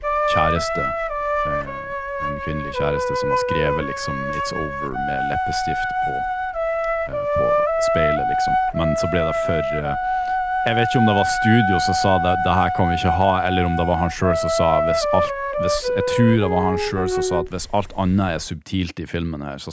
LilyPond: \new Staff \with { instrumentName = "flute" } { \time 4/4 \tempo 4 = 110 d''4 e''4 d''4 cis''4~ | cis''4 b'2 cis''4~ | cis''4 fis''2. | e''4 d''4 e''4 fis''4 |
e''2 fis''2~ | fis''1~ | fis''2 e''4. d''8 | cis''8 d''8 b'4 gis'4 fis'4 | }